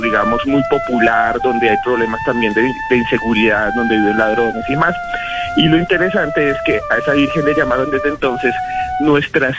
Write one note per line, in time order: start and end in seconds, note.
0.00 0.46 D5
0.47 0.90 E5
0.90 1.36 F5
1.39 1.84 G5
1.84 3.64 A5
3.64 4.53 G5
4.53 5.89 F5
5.92 6.81 E5
6.81 8.17 D5
8.22 9.09 F#5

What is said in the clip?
digamos, muy popular, donde hay problemas también de, de inseguridad, donde viven ladrones y más. Y lo interesante es que a esa Virgen le llamaron desde entonces Nuestra